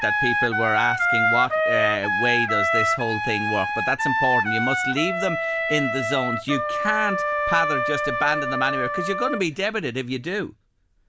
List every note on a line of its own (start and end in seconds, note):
0.00 0.50 G#5
0.50 0.98 F#5
0.98 1.48 F5
1.49 1.99 D#5
2.02 2.48 G#5
2.48 2.97 E5
2.98 3.97 G#5
3.98 4.44 A5
4.44 4.94 F#5
4.95 6.44 E5
6.48 9.45 D5